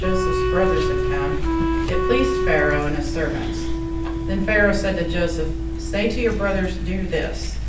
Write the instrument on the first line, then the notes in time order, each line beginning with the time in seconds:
clarinet
0.01 F#4
1.41 E4
1.88 F#4
2.81 E4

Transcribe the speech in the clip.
Joseph's brothers had come, it pleased Pharaoh and his servants. Then Pharaoh said to Joseph, Say to your brothers, do this